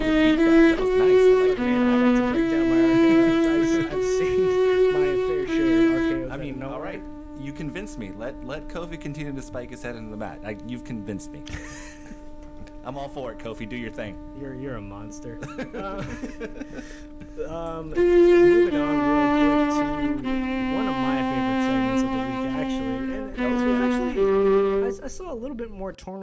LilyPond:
\new Staff \with { instrumentName = "viola" } { \time 4/4 \tempo 4 = 77 dis'8 e'8 fis'4 b4 e'4~ | e'4 fis'2 e'4 | d'1~ | d'1~ |
d'1~ | d'2. f'4 | d'2 c'2~ | c'2 b4 g4 | }